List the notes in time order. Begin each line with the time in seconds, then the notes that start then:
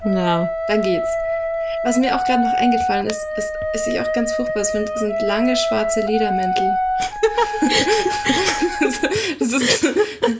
0.00 E5
2.00 F#5
3.04 D#5
5.07 E5
6.06 F#5
7.10 G#5